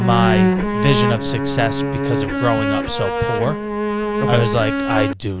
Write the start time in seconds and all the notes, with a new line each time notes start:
0.00 F#3
0.62 G#3
1.15 C#3
2.30 C#4
2.84 A#3
3.44 G#3
4.58 C#4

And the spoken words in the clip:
my vision of success because of growing up so poor. I was like, I do